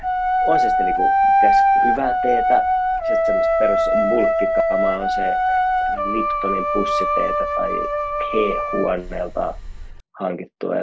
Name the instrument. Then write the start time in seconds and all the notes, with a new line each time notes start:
flute
0.00 F#5
0.97 G5
2.00 F#5
2.99 E5
4.98 F#5
5.96 D5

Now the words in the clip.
on se sitten niin kuin, hyvää teetä, sitten semmoista perus bulkkikamaa on se Liptonin pussiteetä tai he-huoneelta hankittua